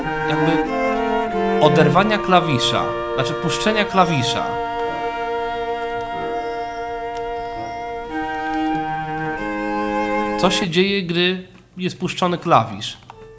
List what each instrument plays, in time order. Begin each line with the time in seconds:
0.00 cello D#3, clarinet D#4, violin A#4, flute G5
0.35 clarinet D4
0.62 cello A3, clarinet C4, violin C5
0.69 flute F5
0.95 violin A#4
1.32 cello G3, clarinet F4, violin A4
1.62 cello F3
1.92 cello A#3, violin A#4, flute D5
3.88 clarinet D4, flute F5
8.08 clarinet D#4, cello D#4, flute G5
8.74 cello D#3
9.36 cello G#3, violin C5, flute G#5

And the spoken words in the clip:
jakby oderwania klawisza. Znaczy puszczenia klawisza. Co się dzieje, gdy jest puszczony klawisz?